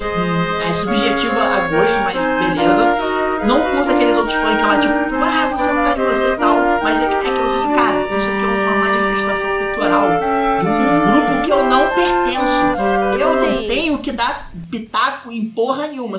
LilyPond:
<<
  \new Staff \with { instrumentName = "flute" } { \time 4/4 \tempo 4 = 141 dis''2 f''2 | g''4 gis''4 f''4 dis''4 | f''2 g''2 | gis''4 g''8 f''8 dis''4 f''4 |
g''4 a''4. ais''4.~ | ais''2. f''4 | g''4 f''2 g''4 | a''4 g''4 f''4 e''4 | }
  \new Staff \with { instrumentName = "oboe" } { \time 4/4 c''2 cis''2~ | cis''4 c''4 ais'2 | b'4 ais'2. | c''4 d''4 c''4 ais'4~ |
ais'4 dis''4 d''2~ | d''1 | e''4 d''2 c''4~ | c''4 d''4 c''8 b'8 c''4 | }
  \new Staff \with { instrumentName = "clarinet" } { \time 4/4 gis'1 | ais'4 dis'4 f'4 fis'4 | gis'8 fis'8 f'4 dis'2~ | dis'4 d'4 g'4 f'4 |
dis'8 g'4. fis'4 g'4~ | g'2. ais'8 a'8~ | a'2. g'4 | f'4 d'4 g'2 | }
  \new Staff \with { instrumentName = "bassoon" } { \time 4/4 gis2 cis'4 c'4 | ais4 c'4 d'4 dis'4~ | dis'4 d'4 dis'4 d'4 | c'4 b4 c'4 d'4 |
dis'4 c'4 d'4 g4~ | g2 g'4 d'4 | cis'4 d'2 e'4 | f'4 b4 g4 c'4 | }
>>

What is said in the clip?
Hum, é subjetivo a gosto, mas beleza. Não curto aqueles outros funk lá, tipo, ah, vou sentar em você e tal. Mas é, é aquilo, eu assim, cara, isso aqui é uma manifestação cultural de um grupo que eu não pertenço. Eu não Sim. tenho que dar pitaco em porra nenhuma.